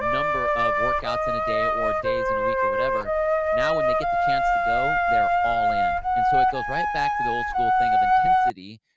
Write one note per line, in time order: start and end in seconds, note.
0.00 1.00 D5
1.02 2.02 D#5
2.03 3.03 C5
3.04 4.01 D#5
4.01 6.01 F5
6.01 6.51 F#5
6.52 7.52 G#5
7.53 8.50 F#5